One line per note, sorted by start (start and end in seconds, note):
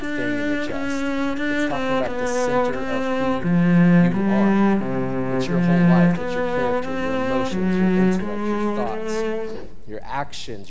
0.00 0.68 D4
0.71 1.37 C#4
1.37 1.70 D4
1.70 2.05 C4
2.06 2.73 B3
2.73 3.41 C4
3.42 4.11 F3
4.12 4.79 G3
4.79 5.47 C3
5.47 6.15 F3
6.15 6.83 B3
6.83 7.51 C4
7.51 8.19 F#3
8.20 8.86 G#3
8.86 9.55 A3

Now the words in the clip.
thing in your chest, it's talking about the center of who you are. It's your whole life, it's your character, your emotions, your intellect, your thoughts, your actions,